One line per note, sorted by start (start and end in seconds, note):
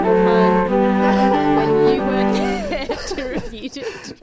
0.00 0.65 F#3
0.00 0.66 A3
0.00 0.68 A4
0.00 0.69 C5
0.66 1.32 G3
0.66 1.15 B3
0.66 1.67 G4
0.66 1.33 B4
1.17 1.32 C4
1.32 1.97 D3
1.32 1.63 D4
1.32 1.97 A4
1.63 1.96 A3
1.63 1.97 F#4
1.96 2.63 G3
1.96 2.60 B3
1.96 2.62 D4
1.96 2.62 G4